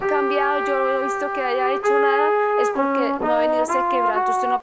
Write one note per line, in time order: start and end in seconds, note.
0.00 1.83 G4
1.83 2.74 G#4
2.74 3.21 C#4
3.22 3.68 D#4
3.68 4.14 F4
4.14 4.60 F#4